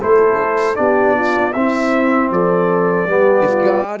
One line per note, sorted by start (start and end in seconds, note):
0.00 0.78 A3
0.00 0.75 E4
0.00 0.78 A4
0.00 0.75 C5
0.75 1.54 B3
0.75 1.52 D4
0.75 1.15 G4
0.75 1.52 D5
1.15 1.53 F4
1.53 2.30 C4
1.53 3.08 C4
1.53 2.32 E4
1.53 2.29 E5
2.30 3.07 F3
2.30 3.09 A4
2.30 3.84 D5
3.07 3.83 G3
3.07 3.84 B3
3.07 3.47 G4
3.47 3.84 F4